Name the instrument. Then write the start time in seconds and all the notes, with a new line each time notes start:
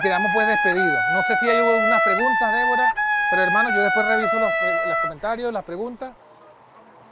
trumpet
0.00 G#5
0.75 F#5
1.46 E5
2.19 A5
2.95 G#5
3.67 F#5
4.22 E5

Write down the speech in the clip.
quedamos pues despedidos. No sé si hay algunas preguntas, Débora, pero hermano, yo después reviso los, los comentarios, las preguntas.